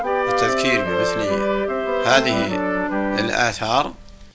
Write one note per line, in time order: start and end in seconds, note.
0.00 0.41 B3
0.00 0.85 G4
0.00 0.63 D5
0.00 0.24 G5
0.26 0.46 F5
0.45 0.84 C4
0.45 0.85 E5
0.63 1.25 C5
0.84 1.25 F3
0.84 1.26 A4
0.84 1.67 D5
1.25 1.66 G3
1.25 2.08 G4
1.25 1.67 B4
1.67 1.84 C4
1.67 2.28 C5
1.67 2.49 E5
1.84 2.05 B3
2.08 2.28 A3
2.08 2.47 C4
2.28 2.46 G3
2.28 2.48 B4
2.46 2.87 F#3
2.46 3.30 D4
2.46 2.90 A4
2.46 2.88 D5
2.88 3.32 G3
2.88 3.31 G4
2.88 3.29 B4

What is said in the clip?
التذكير بمثل هذه الآثار